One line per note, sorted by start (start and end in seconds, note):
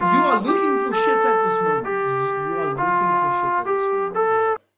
0.00 0.41 F4
0.46 0.91 G4
0.91 1.83 A4
1.84 2.76 G4
2.77 3.65 F4
3.65 4.11 G4
4.14 4.57 A4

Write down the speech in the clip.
you are looking for shit at this moment. Mhm. You are looking for shit at this moment. Yeah.